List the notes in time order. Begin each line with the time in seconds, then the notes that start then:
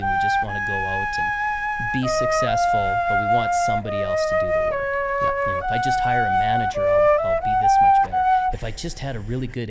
0.00 G5
0.47 G#5
2.02 D#5
2.47 F5
3.83 D#5
4.71 C#5
5.61 F#5
6.74 D5
7.17 E5
7.40 F#5
7.62 G5
8.10 F#5